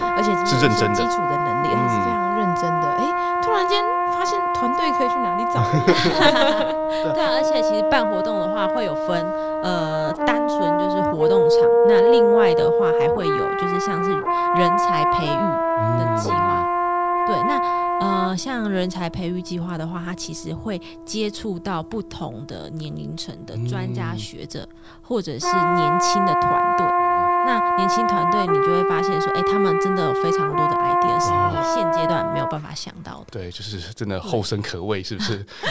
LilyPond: \new Staff \with { instrumentName = "trombone" } { \time 4/4 \tempo 4 = 59 f'1~ | f'2 dis'2~ | dis'2 d'4 ais4~ | ais4 g'4 f'4 e'4 |
f'2 e'2~ | e'1~ | e'4 f'2. | g'2 f'4 e'4 | }